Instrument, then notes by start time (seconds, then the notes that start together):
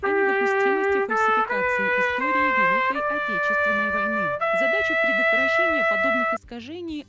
trumpet
0.02 G4
1.09 A4
1.48 B4
2.20 C5
2.94 D5
4.39 E5